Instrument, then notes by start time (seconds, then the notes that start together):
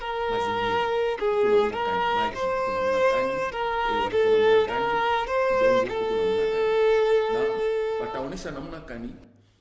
violin
0.00 A#4
1.19 G#4
1.73 A#4
2.34 C5
3.51 A#4
4.11 A4
4.67 A#4
5.27 C5
5.88 A4